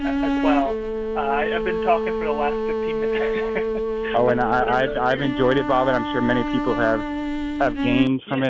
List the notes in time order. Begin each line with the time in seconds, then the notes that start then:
0.00 C#4
0.65 A3
5.21 D4
7.75 C#4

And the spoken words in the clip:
as well. Uh, I, I've been talking for the last 15 minutes. oh, and I, I've I've enjoyed it, Bob, and I'm sure many people have have gained from yeah.